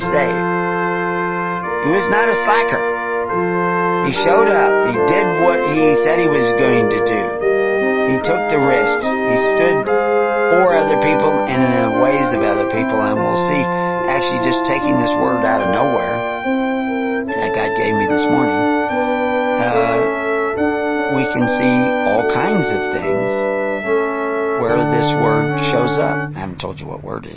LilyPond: <<
  \new Staff \with { instrumentName = "trumpet" } { \time 4/4 \tempo 4 = 73 c''2 d''2 | c''4 ais'4 c''4 d''4~ | d''4 dis''4 f''4 dis''4 | f''4 g''2. |
a''2. g''4~ | g''4 a''4 fis''4 g''4 | e''4 fis''4 g''4 fis''4 | e''2 fis''2 | }
  \new Staff \with { instrumentName = "horn" } { \time 4/4 a'2 ais'2 | a'4 g'4 f'2~ | f'4 g'4 gis'4 g'4 | c''4 b'4 c''2~ |
c''2 d''2 | c''8 ais'8 a'2 b'4 | a'2 b'4 fis'4 | b'4 a'2. | }
  \new Staff \with { instrumentName = "trombone" } { \time 4/4 f'1~ | f'4 d'8 dis'8 d'8 c'8 ais4~ | ais4. dis'4 d'8 dis'4 | gis'4 d'4 e'8 f'8 g'8 e'8 |
f'1 | e'2 d'2 | cis'4 d'2.~ | d'4 cis'4 d'4 cis'4 | }
  \new Staff \with { instrumentName = "tuba" } { \time 4/4 f2 ais2 | f4 g4 a4 ais4 | gis8 ais8 g8 c'8 gis8 ais8 c'8 g8 | gis4 g4 c'8 d'8 e'8 c'8 |
f4 f'8 e'8 d'8 c'8 ais4 | c'4 cis'4 d'4 b4 | a4 d'8 cis'8 b4 a4 | g4 a4 d2 | }
>>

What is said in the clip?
saved. He was not a slacker. He showed up. He did what He said He was going to do. He took the risks. He stood for other people and in the ways of other people. And we'll see actually just taking this word out of nowhere that God gave me this morning. Uh, we can see all kinds of things where this word shows up. I haven't told you what word it